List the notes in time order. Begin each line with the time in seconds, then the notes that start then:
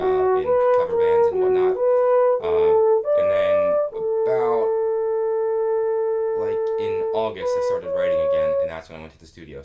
0.00 F#4
0.44 B4
0.89 A#4
1.32 F#4
1.75 B4
2.40 A4
3.04 D5
3.92 A4
7.39 B4
7.83 C#5